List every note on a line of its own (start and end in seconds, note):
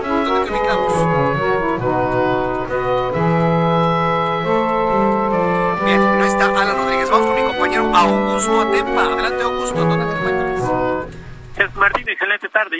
0.00 0.44 C#4
0.00 0.25 E4
0.00 0.25 G#4
0.00 0.46 E5
0.25 0.47 F#4
0.25 0.47 A#4
0.46 0.69 G#3
0.46 1.36 G#4
0.46 1.36 B4
0.46 0.90 D#5
0.69 0.91 F#3
0.92 1.12 E3
0.92 1.79 C#5
1.12 1.34 C#3
1.34 1.78 F#3
1.34 1.58 F#4
1.34 1.79 A#4
1.58 1.80 E4
1.78 2.66 B2
1.78 2.68 D#4
1.78 2.67 F#4
1.78 2.67 B4
2.68 3.12 B3
2.68 3.12 F#4
2.68 4.42 B4
2.68 3.12 D#5
3.12 4.44 E3
3.12 4.45 G#4
3.12 5.32 E5
4.42 4.88 A3
4.42 5.77 A4
4.42 5.75 C5
4.90 5.31 G3
5.31 5.75 F3
5.31 6.64 D5
5.77 6.66 G3
5.77 7.08 G4
5.77 6.66 B4
6.64 7.10 C4
6.64 7.53 C5
6.64 7.07 E5
7.07 7.31 A3
7.07 7.52 A4
7.07 7.95 F#5
7.31 7.49 C4
7.49 7.71 B3
7.49 8.41 D4
7.49 7.97 F#4
7.74 7.96 A3
7.97 8.41 G3
7.97 8.43 B4
7.97 8.85 E5
8.41 8.85 A3
8.41 9.30 C#4
8.41 8.64 A4
8.64 8.82 G4
8.82 9.25 A#3
8.82 9.70 F#4
8.82 9.07 F#5
9.07 9.29 E5
9.25 9.69 B3
9.25 9.94 B3
9.25 9.73 D#5
9.72 10.18 E3
9.72 10.16 G#4
9.72 10.62 C#5
9.94 10.05 A#3
10.05 10.16 G#3
10.18 10.59 F#3
10.18 10.61 A#3
10.18 11.06 F#4
10.59 11.03 B2
10.59 11.05 D#4
10.59 11.06 B4